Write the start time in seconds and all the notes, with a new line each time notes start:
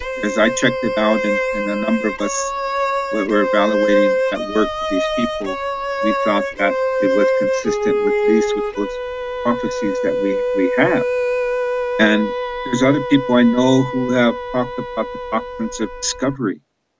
0.00 C5
2.18 C#5
3.29 C5
4.35 D#5
5.45 C#5
6.57 C5
7.64 G#4
8.74 B4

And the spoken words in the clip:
As I checked it out, and, and a number of us were evaluating at work with these people, we felt that it was consistent with at least with those prophecies that we, we have. And there's other people I know who have talked about the doctrines of discovery.